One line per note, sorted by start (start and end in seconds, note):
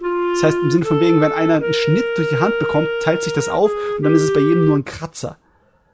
0.00 0.80 F4
0.82 1.59 A4
1.59 3.59 A#4
3.61 4.00 G#4
4.00 4.80 G4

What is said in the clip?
Das heißt, im Sinne von wegen, wenn einer einen Schnitt durch die Hand bekommt, teilt sich das auf und dann ist es bei jedem nur ein Kratzer.